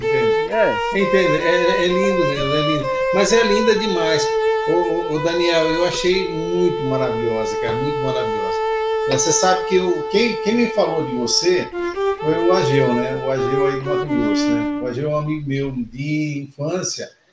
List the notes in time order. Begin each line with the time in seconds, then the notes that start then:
0.01 A4
0.51 A#4
0.98 C5
1.39 B4
1.89 C5
2.35 D5
2.81 C5
3.28 B4
3.75 A4
5.14 B4
6.11 A4
11.71 F4
11.94 G4
12.18 A4
13.34 G4
13.84 F#4
14.06 D4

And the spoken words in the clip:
Entendo. É. Entendo. É, é lindo mesmo, é lindo. Mas é linda demais. Ô, ô, Daniel, eu achei muito maravilhosa, cara, muito maravilhosa. Né, você sabe que eu, quem, quem me falou de você foi o Ageu, né? O Ageu aí do Mato Grosso, né? O Ageu é um amigo meu de infância,